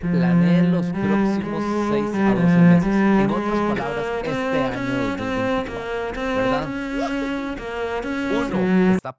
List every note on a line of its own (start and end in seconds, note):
0.02 0.93 F3
0.93 1.40 G3
1.42 2.13 G#3
2.13 2.36 G3
2.36 2.82 F3
2.82 3.29 G3
3.29 3.76 G#3
3.78 4.25 A#3
4.25 4.72 C4
4.74 5.18 C#4
5.18 5.65 C4
5.67 6.14 A#3
6.15 6.62 C4
6.62 7.57 C#4
7.58 8.03 A#3
8.03 8.50 C#4
8.52 8.99 F#3